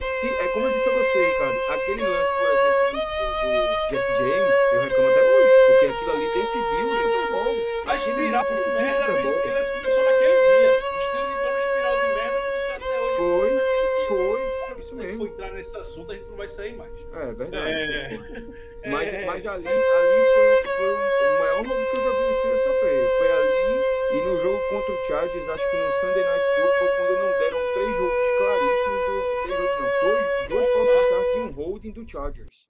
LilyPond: \new Staff \with { instrumentName = "violin" } { \time 4/4 \tempo 4 = 61 c''2 cis''4 dis''4 | cis''4 c''4 ais'2 | cis''2 c''4 cis''4~ | cis''4 c''2 ais'4~ |
ais'1 | c''4 cis''4 c''2~ | c''2 cis''2 | b'2 cis''4 b'4 | }